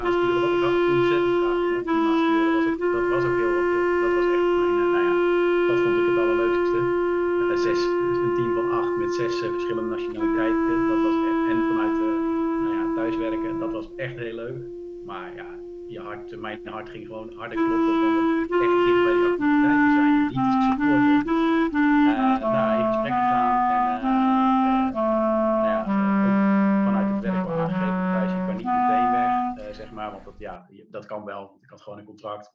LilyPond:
\new Staff \with { instrumentName = "clarinet" } { \time 4/4 \tempo 4 = 65 f'2 e'4 f'4~ | f'1~ | f'2. e'4~ | e'2. f'4~ |
f'2. e'4 | f'4 d'4 c'8 d'8 e'8 d'8 | c'16 a8. b4 c'4 a4 | g4. fis16 e16 fis4 b4 | }